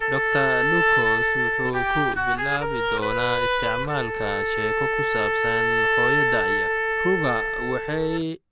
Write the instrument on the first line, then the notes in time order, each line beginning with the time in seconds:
oboe
0.00 A4
1.72 G4
2.15 F#4
2.37 G#4
2.60 A#4
3.01 B4
3.88 A4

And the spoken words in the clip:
Dor lucos wuxuu ku bilaabi doonaa isticmaalka sheeko ku saabsan hooyo da'yar ruva waxay